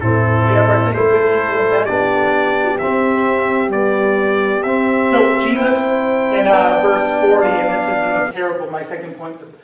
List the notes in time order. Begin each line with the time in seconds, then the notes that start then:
0.00 A2 C4 E4 A4
0.93 A3 E4 A4 C5
1.84 B3 D4 G4 D5
2.78 C4 E5
3.67 G3 B3 D5
4.62 C4 E5
5.53 E4 C5 G5
6.45 B3 D4 D5
7.41 F5